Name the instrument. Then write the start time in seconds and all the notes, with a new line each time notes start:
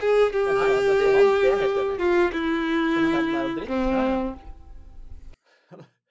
violin
0.00 G#4
0.32 G4
1.98 F4
2.32 E4
3.67 C4